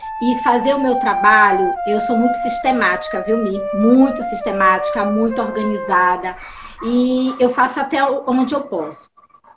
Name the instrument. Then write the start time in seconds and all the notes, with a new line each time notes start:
flute
0.00 A5
0.87 G5
1.75 F5
2.63 D#5
3.52 D5
3.98 D#5
4.20 F5
4.40 D5
5.29 C5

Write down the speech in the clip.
e fazer o meu trabalho, eu sou muito sistemática, viu, Mi? Muito sistemática, muito organizada. E eu faço até onde eu posso.